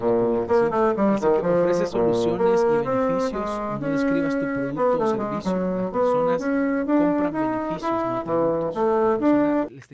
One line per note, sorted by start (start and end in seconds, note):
0.00 0.47 A#2
0.48 0.70 A#3
0.70 0.93 A3
0.96 1.20 G3
1.20 1.41 D#3
1.41 1.89 F3
1.92 2.37 A#2
2.37 2.84 A#3
2.84 3.31 C4
3.32 3.79 G#3
3.79 4.74 C#4
4.76 4.98 B3
4.98 5.17 A3
5.17 5.40 G#3
5.44 5.91 F#3
5.91 6.38 B3
6.38 6.85 C#4
6.86 7.32 D4
7.32 7.79 D#4
7.81 8.25 E4
8.25 8.72 E3
8.74 9.19 A3
9.19 9.66 D4